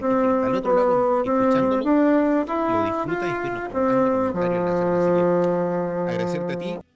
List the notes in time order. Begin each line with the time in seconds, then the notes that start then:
0.00 C4
0.63 B3
1.24 C4
1.83 D4
2.47 E4
3.07 F4
3.73 C4
4.33 F3